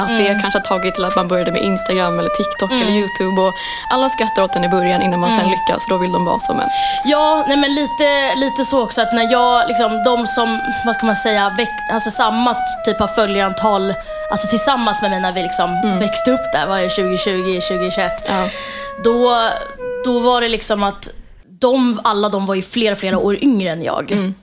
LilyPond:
\new Staff \with { instrumentName = "flute" } { \time 4/4 \tempo 4 = 94 g''4 e''8 d''8 e''4 d''4 | ais''2 a''4 g''4 | a''4 ais''4 g''4 gis''4 | ais''2 f''2 |
g''2 gis''4 fis''4 | e''2 dis''4 gis''4 | fis''4 e''4 dis''4 cis''8 dis''8 | e''8 dis''8 cis''2 b'4 | }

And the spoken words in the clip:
Att mm. det kanske har tagit till att man började med Instagram eller TikTok eller mm. YouTube. Och alla skrattar åt den i början innan man sen mm. lyckas. Då vill de vara som en. Ja, nej, men lite, lite så också att när jag, liksom, de som, vad ska man säga, väck, alltså samma typ av följarantal, alltså tillsammans med mig när vi liksom mm. växte upp där, var det 2020, 2021. Ja då, då var det liksom att de, alla de var ju flera, flera år yngre än jag.